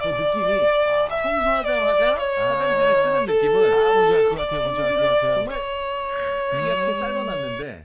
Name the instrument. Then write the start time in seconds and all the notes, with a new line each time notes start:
violin
0.00 D5
1.10 E5
1.64 D5
2.18 C#5
3.27 A4
4.37 D5
5.50 C#5